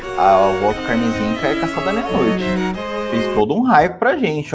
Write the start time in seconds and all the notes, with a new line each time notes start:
0.00 A#3 F#4 C#5 F#5
0.67 C4 D#4 D#5
1.34 C#4 E4 E5
1.72 G#4 C#5
2.04 F#3 A4 D#5
2.38 D#4 C5 E5
2.56 A#4 F#5
2.73 G#3 G#4 C5 D#5
3.09 F#4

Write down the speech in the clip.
a Volta Carmesim é caçada meia-noite fez todo um hype pra gente.